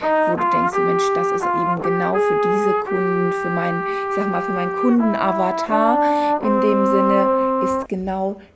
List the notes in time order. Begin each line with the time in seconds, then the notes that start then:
0.02 D#4
0.38 F4
0.72 G4
1.41 F4
1.83 G4
2.13 G#4
2.85 G4
4.98 E4
5.69 D4
6.43 C4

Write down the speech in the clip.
wo du denkst, so Mensch, das ist eben genau für diese Kunden, für meinen, ich sag mal, für meinen Kundenavatar in dem Sinne ist genau